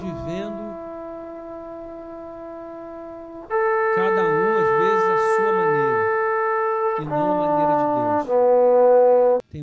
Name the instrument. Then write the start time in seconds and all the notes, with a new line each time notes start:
trombone
0.00 E4
3.50 A4
7.09 D4
8.25 B3